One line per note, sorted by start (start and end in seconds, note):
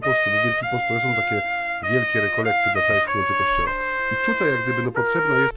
0.01 0.62 D#5
0.62 1.82 F5
1.82 2.44 D#5
2.44 2.75 F5
2.75 3.06 D#5
3.06 3.66 C#5
3.66 4.89 C5
4.95 5.51 A#4